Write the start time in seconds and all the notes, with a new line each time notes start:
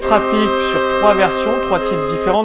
0.00 C4 G4 C5 D#5
1.77 G#4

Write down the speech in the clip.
trafic sur trois versions, trois titres différents.